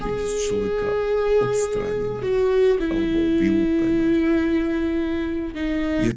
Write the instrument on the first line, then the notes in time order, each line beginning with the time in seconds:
viola
0.00 G#4
2.22 F#4
2.79 E4
5.54 D#4